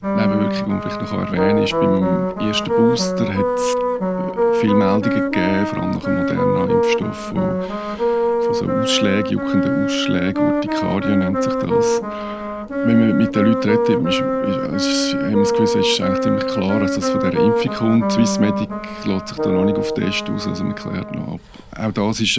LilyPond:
\new Staff \with { instrumentName = "bassoon" } { \time 4/4 \tempo 4 = 90 g4 gis4 dis8 e8 fis8 gis8 | ais8 fis8 b4 fis8 ais8 b8 cis'8 | dis'4 cis'8 b8 ais8 gis8 fis8 gis8 | ais4 c'4 cis'4. d'8 |
dis'8 cis'8 c'8 ais8 gis4 cis'4 | c'8 ais8 c'4 cis'4 ais4 | c'4 cis'8 c'8 ais8 gis8 g4 | gis4 dis4 gis2 | }